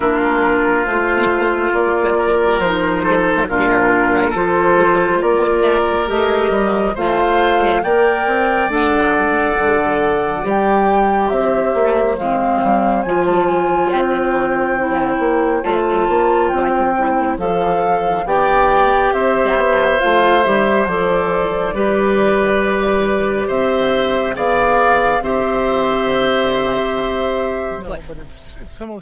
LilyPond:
<<
  \new Staff \with { instrumentName = "flute" } { \time 4/4 \tempo 4 = 69 ais'4 c''4 d''4 c''4 | ais'4 c''4 d''4 dis''4 | f''4 g''4 fis''2 | g''4 e''4 f''4 gis''16 a''16 gis''8 |
g''2 a''4 g''4 | f''4 g''4 e''4 f''8 e''8 | d''2. e''4 | f''4 e''2. | }
  \new Staff \with { instrumentName = "oboe" } { \time 4/4 f'2~ f'8 ais'4 a'8 | f'4 a'4 ais'2 | c''4 d''2.~ | d''4 c''2.~ |
c''1~ | c''4 d''4 c''2~ | c''4 b'2 c''4 | d''4 c''2. | }
  \new Staff \with { instrumentName = "clarinet" } { \time 4/4 d'4 f'2 dis'4 | d'4 f'2 g'4 | f'4 ais'4 a'2 | g'2 c'4 f'4~ |
f'4 e'4 f'4. e'8 | a'4 g'2 f'8 g'8 | a'4 g'2. | gis'4 g'2. | }
  \new Staff \with { instrumentName = "bassoon" } { \time 4/4 ais4 a4 ais4 f4 | ais,4 f4 ais4 a8 g8 | a4 ais8 c'8 d'4 d4 | g4 c'8 ais8 gis8 g8 f4 |
c'4. ais8 a8 ais8 c'4 | f4 b4 c'8 b8 a8 g8 | f4 g2 c'4 | b4 c'2. | }
>>